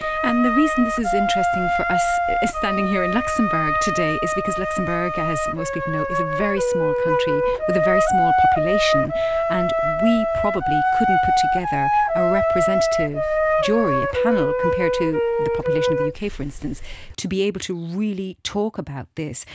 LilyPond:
\new Staff \with { instrumentName = "flute" } { \time 4/4 \tempo 4 = 119 dis''2 f''2~ | f''4 dis''2.~ | dis''2. cis''4~ | cis''4 b'2 dis''4 |
fis''4 dis''4 e''2~ | e''4 fis''2 gis''4 | e''2 dis''4 cis''4 | b'2 ais'4 b'4 | }